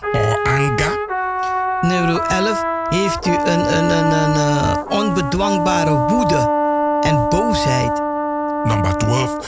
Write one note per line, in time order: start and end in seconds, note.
0.02 1.09 G#4
1.09 2.14 F#4
2.14 3.22 E4
3.23 4.85 D4
4.88 5.39 C#4
5.39 9.44 D4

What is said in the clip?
or anger? Nummer 11, heeft u een, een, een, een uh, onbedwangbare woede en boosheid? Number 12,